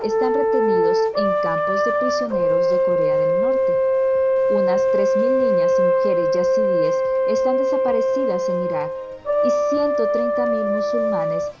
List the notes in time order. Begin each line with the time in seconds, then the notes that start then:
0.00 A4
1.14 D5
2.30 C5
9.25 D5